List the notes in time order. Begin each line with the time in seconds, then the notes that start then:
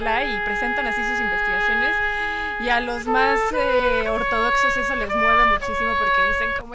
0.00 G#4
3.06 A4
3.52 B4
4.04 C#5
5.08 D5
5.60 C#5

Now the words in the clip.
la, y presentan así sus investigaciones. Y a los más eh, ortodoxos eso les mueve muchísimo porque dicen cómo